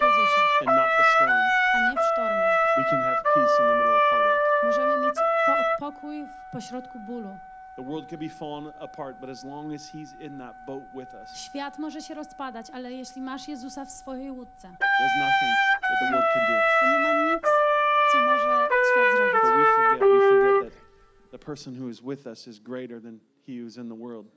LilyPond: \new Staff \with { instrumentName = "trumpet" } { \time 4/4 \tempo 4 = 93 d''4 e''4 fis''4 e''4~ | e''4 d''2. | e''4 fis''2.~ | fis''1~ |
fis''1~ | fis''2. g''4~ | g''8 fis''8 e''2 d''4~ | d''4 b'4 a'4 g'4 | }